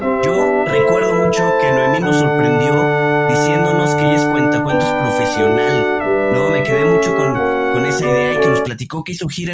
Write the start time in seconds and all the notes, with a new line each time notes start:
0.00 C4 G4 E5
0.34 B3 D4
0.67 A3 E4 C5
1.02 B4
1.35 C5 A5
2.01 D3 D4 A4 F#5
4.01 D4
4.67 B3 B4 G5
5.33 A3 F#4 F#5
6.00 G3 B4 E5
6.66 A3 C#4 A4
7.04 G4
7.34 A#3 F#4 F#5
8.01 B3 D5
8.35 A3 C#4